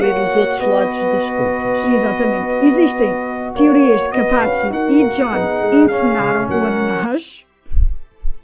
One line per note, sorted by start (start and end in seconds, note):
0.00 0.59 A#3
0.00 5.31 F#4
0.00 0.58 C#5
0.00 0.59 F#5
0.58 3.54 B3
0.58 3.53 B4
0.58 3.54 D#5
3.54 4.12 A#3
3.54 4.11 C#5
3.54 4.13 C#5
4.11 4.42 B3
4.11 4.72 B4
4.11 4.41 D#5
4.41 4.69 C#4
4.41 4.70 F5
4.69 4.98 D#4
4.69 5.31 A#4
4.69 5.87 F#5
4.99 5.28 A#3
5.31 5.61 B3
5.31 5.90 D#4
5.31 6.48 G#4
5.61 5.91 G#3
5.87 7.06 C#4
5.87 6.18 C#4
5.87 6.46 F5
6.18 6.48 C#3
6.48 7.06 F#3
6.48 7.06 A#4
6.48 7.06 F#5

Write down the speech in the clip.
ver os outros lados das coisas. Exatamente. Existem teorias de que Patsy e John ensinaram o ananás,